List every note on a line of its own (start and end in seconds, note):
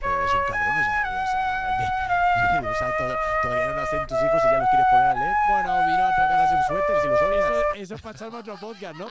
0.01 0.52 C#5
0.52 1.03 G#5
1.03 2.08 F#5
2.08 2.61 F5
2.62 4.06 D#5
4.10 4.60 E5
4.60 5.12 F#5
5.13 5.65 G#5
5.65 6.68 F#5
6.68 7.73 D5